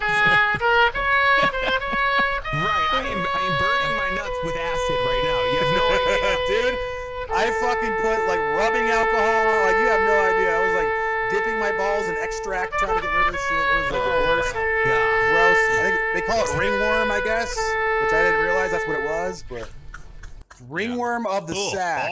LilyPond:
\new Staff \with { instrumentName = "oboe" } { \time 4/4 \tempo 4 = 99 gis'4 ais'8 cis''4 c''8 cis''4 | dis''4 cis''2 b'4~ | b'1 | a'1~ |
a'1~ | a'4 d''16 a'16 d''8 cis''4 b'4 | a'2. b'4~ | b'4 a'2. | }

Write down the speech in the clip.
exactly. right. I am I am burning my nuts with acid right now. You have no idea. dude. I fucking put like rubbing alcohol on. Like you have no idea. I was like dipping my balls in extract, trying to get rid of this shit. It was like Oh the worst, my God. gross. I think they call it ringworm. I guess, which I didn't realize that's what it was, but ringworm of the Ugh, sack.